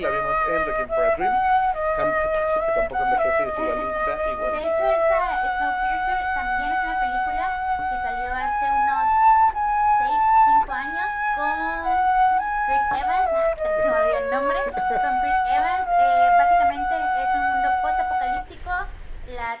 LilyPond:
\new Staff \with { instrumentName = "flute" } { \time 4/4 \tempo 4 = 104 dis''4. e''8 fis''4 dis''4~ | dis''8 e''8 fis''8 e''8 dis''2 | e''4 fis''2.~ | fis''2~ fis''8 gis''4 a''8~ |
a''8 gis''4 a''4 gis''4.~ | gis''8 fis''4 gis''4 fis''8 e''8 dis''8~ | dis''8 cis''4 fis''2 f''8~ | f''4 fis''2. | }